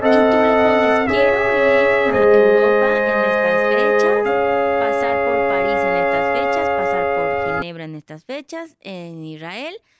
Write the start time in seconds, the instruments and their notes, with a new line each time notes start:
0.00 tuba C4, trombone A4, horn D#5, trumpet F#5
1.07 tuba C#4, trombone G#4, horn C#5, trumpet E5
2.11 tuba G#3, horn C5, trumpet D#5
4.24 tuba C#4, horn C#5, trumpet F5